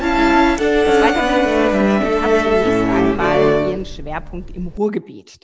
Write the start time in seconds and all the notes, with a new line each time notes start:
0.00 C#4 E4 F5 A5
0.57 D4 A4 F#5
0.86 C#4
1.14 B3 B4
1.44 A3
1.72 G3 E5
2.01 A3 A4
2.60 A2 C#4
2.90 G4
3.16 D3 A3 F#4 D5